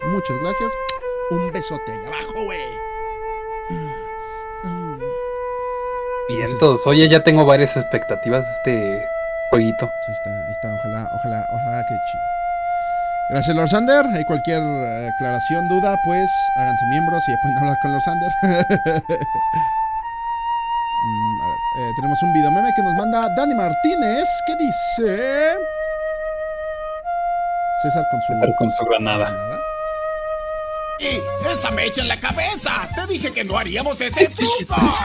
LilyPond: \new Staff \with { instrumentName = "flute" } { \time 4/4 \tempo 4 = 60 c''4 b'8 a'2~ a'8~ | a'4 b'2 e''4~ | e''2. f''4~ | f''2. g''4~ |
g''2. a''4 | ais''2 g''4 f''4~ | f''4 dis''2 f''4~ | f''4 dis''2 cis''4 | }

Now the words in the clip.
Muchas gracias. Un besote allá abajo, güey. Bien, todos. Oye, ya tengo varias expectativas de este jueguito. Pues ahí está, ahí está. Ojalá, ojalá, ojalá que chido. Gracias, Lord Sander. Hay cualquier eh, aclaración, duda, pues háganse miembros y ya pueden hablar con Lord Sander. Mm, a ver, eh, tenemos un video meme que nos manda Dani Martínez. ¿Qué dice? César con su, César con su granada. granada. ¡Y esa mecha en la cabeza! ¡Te dije que no haríamos ese truco!